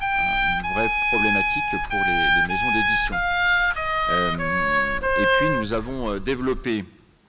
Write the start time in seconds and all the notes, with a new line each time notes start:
0.00 G5
0.62 G#5
1.90 G5
2.48 G#5
3.11 F5
3.75 D#5
4.38 C#5
5.01 C5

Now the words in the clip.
une vraie problématique pour les, maisons d'édition. et puis nous avons développé